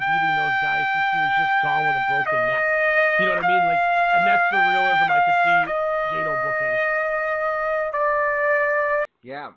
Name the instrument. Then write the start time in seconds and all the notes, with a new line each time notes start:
trumpet
0.00 G5
2.25 D#5
3.42 F5
4.52 G5
5.08 F5
5.66 D#5
7.92 D5